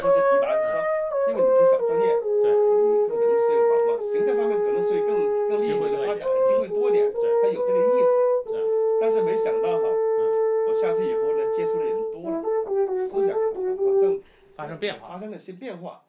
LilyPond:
\new Staff \with { instrumentName = "horn" } { \time 4/4 \tempo 4 = 135 cis''4 dis''4. cis''8 c''4 | ais'4 gis'2 ais'4~ | ais'4 gis'2.~ | gis'2 c''4 gis'4 |
ais'4 b'2 a'4~ | a'1~ | a'2.~ a'8 e'8 | a'8 g'8 fis'8 g'8 a'8 fis'8 g'4 | }